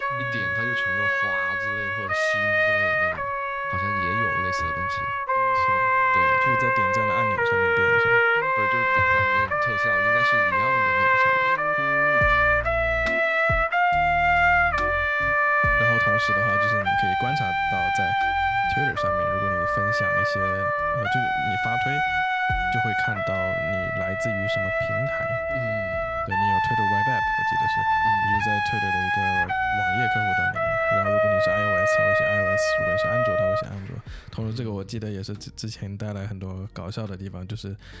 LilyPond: \new Staff \with { instrumentName = "trumpet" } { \time 4/4 \tempo 4 = 57 cis''2 dis''4 cis''4~ | cis''4 c''2 ais'4 | c''4 d''4 c''4 d''4 | e''4 f''4 d''2 |
g''2 d''2 | fis''2 e''2~ | e''4 a''2 gis''4 | fis''4 e''8 dis''2~ dis''8 | }